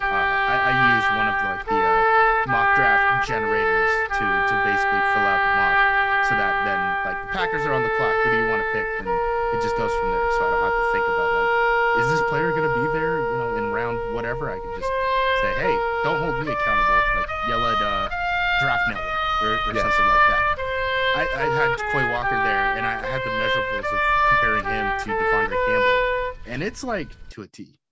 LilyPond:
\new Staff \with { instrumentName = "oboe" } { \time 4/4 \tempo 4 = 73 g'2 a'4 g'4 | a'4 g'2.~ | g'4 a'2 ais'4~ | ais'1~ |
ais'2 c''4 ais'4 | d''4 dis''4 f''4 dis''4 | d''4 c''4 ais'8 gis'8 g'4 | c''4 d''4 g'8 a'8 b'4 | }